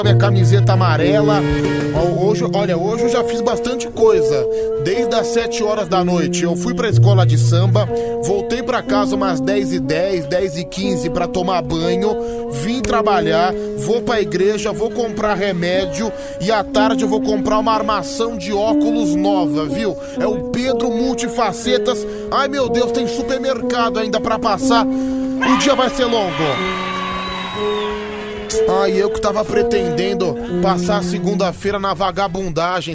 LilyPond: \new Staff \with { instrumentName = "tuba" } { \time 4/4 \tempo 4 = 61 ais,4 d4 f4 ais4 | a4 ais4 f4 ais,4 | ais4 c'4 cis'4 b4 | ais4 gis2. |
cis'4 c'4 cis'4 d'4 | cis'8 b8 ais4 gis4 ais4 | b4 c'4 cis'4 fis4 | gis4 a4 ais4 f4 | }